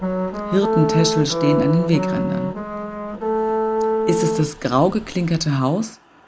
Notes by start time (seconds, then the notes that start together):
0.00 F#3
0.32 G#3
0.60 A3
1.29 E3
1.91 F#3
2.54 G#3
3.19 A3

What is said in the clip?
Hirtentäschel stehen an den Wegrändern. Ist es das grau geklinkerte Haus